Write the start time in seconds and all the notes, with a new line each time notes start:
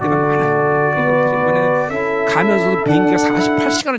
0.00 D3 F#4 A4 D5
0.94 B3 B4
1.87 C#4 E4 A4 E5
2.84 D4 F#5
3.36 E4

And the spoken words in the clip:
데가 많아요. 뭐 그러니까 그죠 이번에는 가면서도 비행기가 48시간을